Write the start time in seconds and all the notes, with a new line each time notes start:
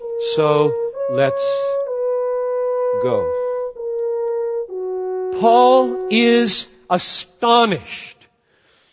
0.00 A#4
0.93 C#5
1.86 B4
3.76 A#4
4.68 F#4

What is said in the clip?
So let's go. Paul is astonished